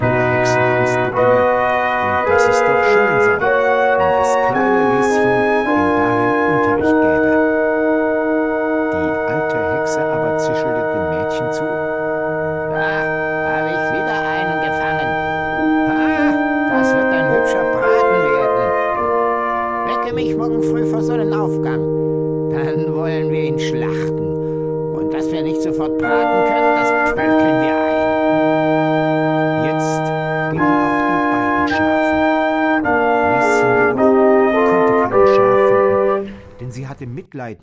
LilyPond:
<<
  \new Staff \with { instrumentName = "trumpet" } { \time 4/4 \tempo 4 = 53 b'4 dis''4 f''4 fis''8 ais''8 | gis''2 fis''2~ | fis''2.~ fis''16 g''8.~ | g''2.~ g''8. f''16~ |
f''16 dis''8 d''4 dis''2~ dis''16~ | dis''2. f''4 | g''2. gis''4 | g''4 f''4 dis''4 d''4 | }
  \new Staff \with { instrumentName = "horn" } { \time 4/4 fis'4 b'2 cis''4 | gis'4 ais'2.~ | ais'1~ | ais'2~ ais'8. c''4~ c''16~ |
c''8. ais'2.~ ais'16~ | ais'1~ | ais'1~ | ais'4. gis'8 g'8 a'8 b'4 | }
  \new Staff \with { instrumentName = "trombone" } { \time 4/4 dis'4 fis'4 gis'4 fis'4~ | fis'8 dis'8 f'4 dis'2~ | dis'1~ | dis'2.~ dis'8. f'16~ |
f'4.~ f'16 g'2~ g'16~ | g'2. d'4 | dis'2. f'4 | dis'4 d'4 dis'8 f'8 g'4 | }
  \new Staff \with { instrumentName = "tuba" } { \time 4/4 b,4 b4 ais8 gis8 ais4 | c'4 d'4 dis'2 | dis1~ | dis4.~ dis16 dis'8 d'8 c'8 ais8 a16~ |
a8. ais4 dis2~ dis16~ | dis2 dis'4 ais4 | dis'4 dis2 d'4 | dis'4 ais4 c'4 g4 | }
>>